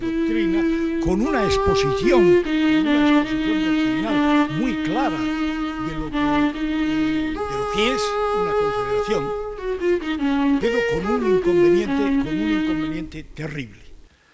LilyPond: \new Staff \with { instrumentName = "viola" } { \time 4/4 \tempo 4 = 147 e'2. g'4~ | g'4 f'4 dis'4 d'4 | dis'2 d'4 dis'4~ | dis'2. d'4 |
dis'2 gis'2~ | gis'2.~ gis'8 fis'8 | f'8 dis'8 cis'4 ais'4 gis'8 fis'8 | f'4 cis'4 dis'2 | }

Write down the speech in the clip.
doctrina, con una exposición, con una exposición doctrinal muy clara de lo que, eh, de lo que es una confederación, pero con un inconveniente, con un inconveniente terrible.